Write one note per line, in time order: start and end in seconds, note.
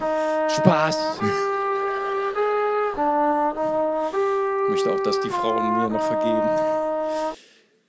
0.00 1.17 D#4
1.19 2.34 G4
2.34 2.93 G#4
2.96 3.55 D4
3.55 4.12 D#4
4.12 5.30 G4
5.30 5.89 F4
5.89 7.34 D#4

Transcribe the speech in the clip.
Spaß. Ich möchte auch, dass die Frauen mir noch vergeben.